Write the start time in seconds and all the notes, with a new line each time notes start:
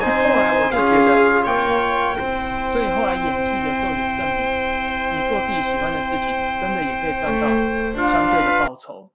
0.00 C4 D#4 C5 G#5
0.71 C#4 F4 G#4 F5
1.43 A#3 C#5 G5
2.16 C4 E4 C5
7.25 A3
7.93 D4 F4 F5
8.31 B4